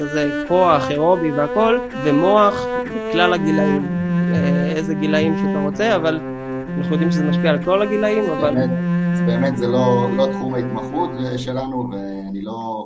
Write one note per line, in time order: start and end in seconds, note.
0.00 0.47 D4
0.47 0.95 C4
0.95 1.90 B3
1.92 2.38 C4
2.38 2.86 B3
2.88 3.35 A3
3.35 3.80 G3
3.80 4.75 F3
4.78 5.72 G3
5.72 6.66 C3
6.66 7.61 F3
7.65 8.57 C4
8.57 9.52 F3
9.54 10.48 G3
10.48 11.43 C3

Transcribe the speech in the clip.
הזה, כוח, אירובי והכל, ומוח בכלל הגילאים, אה, איזה גילאים שאתה רוצה, אבל אנחנו יודעים שזה משפיע על כל הגילאים, אז אבל... באמת, אז באמת זה לא, לא תחום ההתמחות שלנו, ואני לא